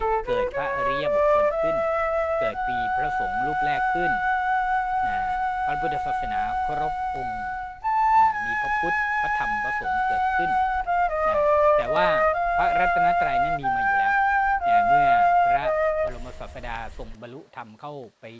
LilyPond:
\new Staff \with { instrumentName = "flute" } { \time 4/4 \tempo 4 = 119 a'8 b'8 cis''4 d''4 e''4~ | e''4 fis''2.~ | fis''1~ | fis''2.~ fis''8 a''8~ |
a''8 gis''2. fis''8~ | fis''4. f''8 dis''8 d''4 dis''8~ | dis''8 f''2~ f''8 g''4~ | g''4 f''2 dis''4 | }